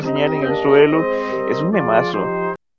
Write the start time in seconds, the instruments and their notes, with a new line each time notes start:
0.00 tuba C4, trombone D#4, horn G4, trumpet D#5
0.45 tuba A#3, trombone D4
0.88 tuba G#3, trombone C4, horn C5
1.29 tuba G3, horn A#4
1.70 tuba F3, trombone F4, horn G#4, trumpet D5
2.12 trombone D#4, horn G4, trumpet C5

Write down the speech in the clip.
señal en el suelo. Es un memazo.